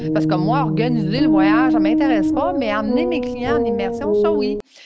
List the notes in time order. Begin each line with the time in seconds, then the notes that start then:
0.00 D#3
1.16 D#4
2.33 C#4
2.87 B3
3.45 A#3
4.02 G#3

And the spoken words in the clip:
Parce que moi, organiser le voyage, ça ne m'intéresse pas, mais amener mes clients en immersion, ça oui.